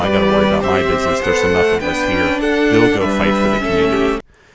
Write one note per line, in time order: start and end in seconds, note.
0.00 0.60 G3
0.00 1.22 G4
0.00 0.60 B4
0.00 0.60 D5
0.60 1.21 C4
0.60 1.80 C5
0.60 1.21 E5
1.21 1.50 B3
1.21 1.80 A4
1.21 1.80 F#5
1.50 1.80 A3
1.80 2.10 B3
1.80 3.59 D4
1.80 2.41 B4
1.80 2.40 G5
2.11 2.39 C#4
2.39 2.99 D4
2.39 3.01 A4
2.39 2.99 F#5
2.99 3.62 G3
2.99 3.61 B4
2.99 4.19 E5
3.59 4.20 A3
3.59 4.19 C#4
3.59 3.90 A4
3.90 4.20 G4